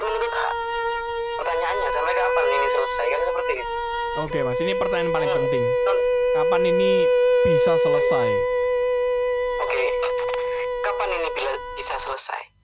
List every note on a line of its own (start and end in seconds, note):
0.00 1.42 A#4
1.42 3.56 B4
3.56 4.28 A#4
4.30 12.14 B4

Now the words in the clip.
menuntut hak. Pertanyaannya sampai kapan ini selesai? Kan seperti itu. Oke mas ini pertanyaan paling hmm. penting. Kapan ini bisa selesai? Oke. Kapan ini bila bisa selesai?